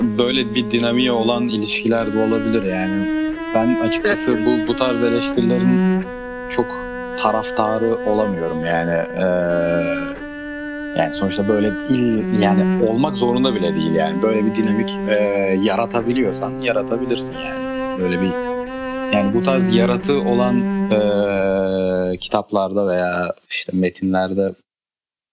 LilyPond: \new Staff \with { instrumentName = "cello" } { \time 4/4 \tempo 4 = 90 gis2. cis'4 | dis'4 e'4 dis'4 cis'4 | fis4 b2.~ | b2~ b16 cis'4 d'8.~ |
d'2~ d'16 fis4 g8.~ | g1 | c2 c'4 b4 | c'4 fis4 g2 | }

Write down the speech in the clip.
böyle bir dinamiği olan ilişkiler de olabilir yani. Ben açıkçası Evet. bu bu tarz eleştirilerin çok taraftarı olamıyorum yani. Eee, yani sonuçta böyle il yani olmak zorunda bile değil yani. Böyle bir dinamik eee, yaratabiliyorsan yaratabilirsin yani. Böyle bir yani bu tarz yaratı olan eee, kitaplarda veya işte metinlerde